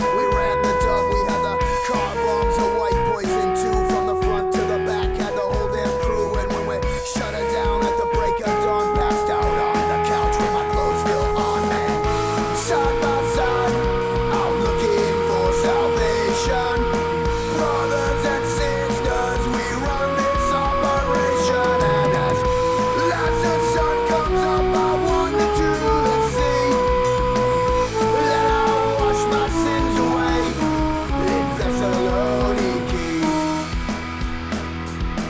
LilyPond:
\new Staff \with { instrumentName = "saxophone" } { \time 4/4 \tempo 4 = 57 b'2 ais'4 fis'4~ | fis'4 b'2 ais'4 | gis'1 | ais'1~ |
ais'2. cis''4 | b'2 ais'4 fis'4 | gis'8 a'8 b'4. a'4 gis'8 | e'4 dis'8 cis'8 b4. dis'8 | }